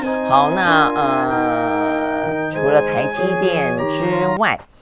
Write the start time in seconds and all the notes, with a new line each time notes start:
0.00 C4 D#4 C5 G#5
0.64 D4 F4 A#4
1.27 D#4 G5
2.23 D#3
2.52 G#3 C5 G#5
3.12 F3 G#4 C#5
3.77 D#3 G4 A#5
4.11 F4